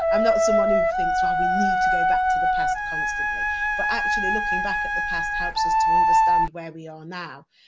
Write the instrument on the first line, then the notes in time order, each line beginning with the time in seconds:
flute
0.00 E5
0.91 F#5
2.74 G#5
5.54 A5